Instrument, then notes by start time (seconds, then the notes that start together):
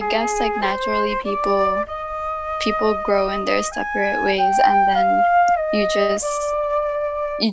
flute
0.00 G#4
0.61 C5
1.24 D5
1.86 D#5
3.71 G#5
4.37 G5
4.95 F5
5.56 D#5
6.21 D5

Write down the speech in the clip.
guess like naturally people people grow in their separate ways and then you just you